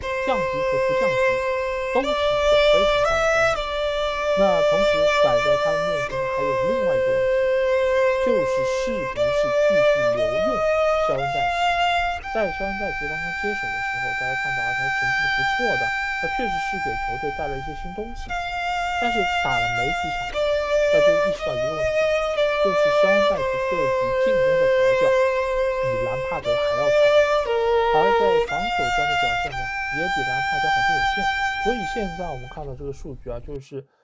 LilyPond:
\new Staff \with { instrumentName = "violin" } { \time 4/4 \tempo 4 = 59 c''2 d''4 e''8 d''8~ | d''2 c''2~ | c''4 d''4 dis''4 f''4 | g''1~ |
g''2 f''2 | d''4 dis''4 d''4 c''4~ | c''2 d''4 ais'4 | f''4 g''2. | }